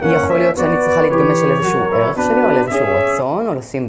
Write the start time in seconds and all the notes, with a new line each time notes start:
0.00 A#3 C#4 C#5 F#5
0.29 E5
0.53 B3 F#4 B4 D5
1.09 E3 G4 C#5
1.60 F#3 F#4 A#4
1.91 E4
2.15 B3 D4 F#4 B4
2.67 C#4 G#4 C#5 E5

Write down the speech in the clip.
יכול להיות שאני צריכה להתגמש על איזשהו ערך שלי, או על איזשהו רצון, או לשים